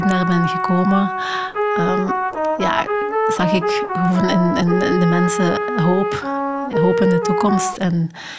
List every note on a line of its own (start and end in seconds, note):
0.00 1.53 F#4
1.54 2.06 G#4
2.07 2.33 F#4
2.34 2.59 D#4
2.59 2.85 E4
2.86 3.11 G#4
3.11 3.37 A4
3.38 3.61 D#4
3.61 3.87 G#4
3.88 4.14 F#4
4.14 4.66 E4
4.67 6.21 G#4
6.21 6.72 C#4
6.72 7.22 A#4
7.22 7.47 G#4
7.47 7.73 F#4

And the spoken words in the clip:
daar ben gekomen, ehm, ja, zag ik gewoon in, in, in de mensen hoop, hoop in de toekomst. En